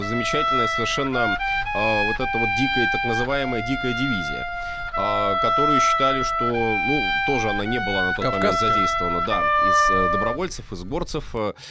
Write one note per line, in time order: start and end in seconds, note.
0.00 1.09 E5
1.12 1.39 F5
1.39 1.64 G5
1.64 2.19 G#5
2.19 3.28 G5
3.29 4.92 F5
4.92 6.53 E5
6.53 7.62 G5
7.64 8.19 F#5
8.20 9.28 E5
9.28 10.37 D5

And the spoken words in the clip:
замечательная совершенно э, вот эта вот дикая, так называемая дикая дивизия дивизия, а, которую считали, что, ну, тоже она не была на тот Кавказская. момент задействована, да, из э, добровольцев, из горцев, э,